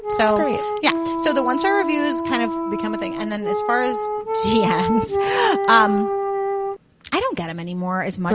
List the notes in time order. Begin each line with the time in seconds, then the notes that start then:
0.00 G#4
0.81 E4
3.39 G#4
4.23 A4
5.06 G4